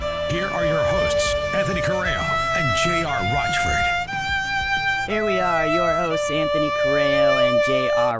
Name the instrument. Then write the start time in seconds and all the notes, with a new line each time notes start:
violin
0.00 D5
2.04 E5
3.07 F5
4.07 G5
5.09 E5
6.10 D5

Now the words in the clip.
Here are your hosts, Anthony Correa and JR Rochford. Here we are, your hosts, Anthony Correa and J.R.